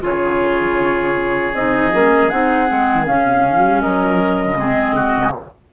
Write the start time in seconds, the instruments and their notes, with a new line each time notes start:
0.00 bassoon C#3, clarinet F4, oboe G#4, flute C#5
1.53 bassoon C4, clarinet D#4, flute D#5
1.92 bassoon A#3, clarinet C#4
2.29 bassoon C4, clarinet D#4, flute F#5
2.67 bassoon G#3, clarinet C4
3.05 bassoon C#4, clarinet C#4, flute F5
3.81 bassoon F#3, oboe A#4, flute D#5
4.56 bassoon G#3, clarinet C4, oboe G#4
4.95 oboe F#4